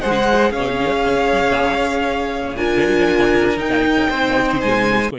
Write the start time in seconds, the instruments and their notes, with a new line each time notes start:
0.00 cello G#3, viola G#4, violin C5 F#5
0.50 cello C#4, violin C#5 F5
2.56 cello D4, viola F4, violin A#4 G#5
3.56 viola D#4, cello D#4, violin G5
4.08 cello C4, violin C5
4.60 cello G#3, violin G#5